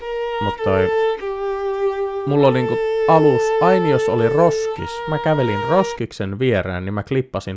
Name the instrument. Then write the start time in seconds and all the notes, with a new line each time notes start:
violin
0.00 A#4
0.57 A4
1.20 G4
2.38 A4
4.77 A#4